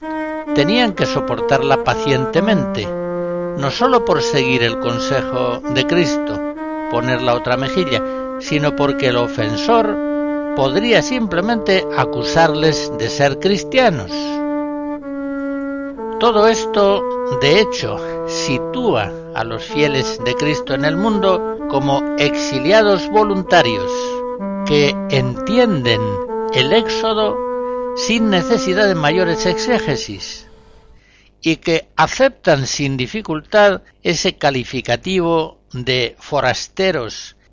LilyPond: \new Staff \with { instrumentName = "bassoon" } { \time 4/4 \tempo 4 = 64 dis'8 d'8 c'8 ais8 a8 g8 f4 | ais4 c'4 d'4 dis'4 | c'4 cis'4 d'2 | d2. d'4 |
cis'4 a4 b4 e4~ | e4 a8 b8 cis'8 a8 d'4~ | d'4 b4 g4 c'8 b8 | a4 b4 c'4 a4 | }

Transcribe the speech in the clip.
tenían que soportarla pacientemente, no sólo por seguir el consejo de Cristo, poner la otra mejilla, sino porque el ofensor podría simplemente acusarles de ser cristianos. Todo esto, de hecho, sitúa a los fieles de Cristo en el mundo como exiliados voluntarios, que entienden el éxodo sin necesidad de mayores exégesis, y que aceptan sin dificultad ese calificativo de forasteros,